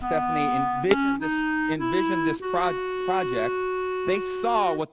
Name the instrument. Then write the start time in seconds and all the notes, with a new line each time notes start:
clarinet
0.01 B3
0.88 C#4
1.18 D#4
1.77 E4
2.39 F#4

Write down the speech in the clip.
Stephanie envisioned this, envisioned this pro- project, they saw what